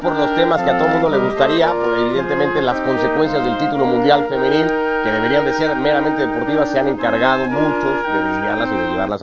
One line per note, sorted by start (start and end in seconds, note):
0.00 0.55 D#3
0.00 0.54 D4
0.00 0.54 A#4
0.00 0.53 G5
0.53 1.08 F3
0.53 1.09 C4
0.53 1.04 A4
0.53 1.06 F5
1.04 1.33 G3
1.04 1.61 G4
1.04 1.31 A#4
1.04 1.59 D#5
1.33 1.57 A3
1.33 1.60 C5
1.57 2.10 A#3
1.57 2.68 F4
1.57 2.14 A#4
1.57 2.16 D5
2.13 2.67 F3
2.13 2.69 G#4
2.13 2.70 C5
2.68 2.94 C4
2.68 3.75 D#4
2.68 3.22 G4
2.68 3.22 D#5
2.94 3.21 A#3
3.22 3.75 G#3
3.22 3.73 C5
3.22 4.29 F5
3.73 4.28 A#3
3.73 6.95 A#4
3.81 4.29 D4
4.29 5.88 D#3
4.29 7.50 D#4
4.29 6.97 G5
5.88 6.42 D#4
6.44 6.97 D4
6.97 7.50 C4
6.97 7.50 C5
6.97 8.02 G#5
7.50 8.03 D4
7.50 8.04 F4
7.50 8.57 A#4
8.02 8.56 D#4
8.02 9.11 D#4
8.02 9.09 G5
8.56 9.09 C4
8.56 9.10 C5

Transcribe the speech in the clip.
por los temas que a todo mundo le gustaría, por evidentemente las consecuencias del título mundial femenil, que deberían de ser meramente deportivas, se han encargado muchos de desviarlas y de llevarlas